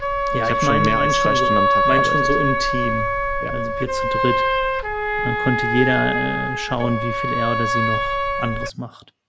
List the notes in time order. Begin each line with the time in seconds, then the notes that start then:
0.00 C#5
3.87 C5
4.83 G#4
6.78 C#5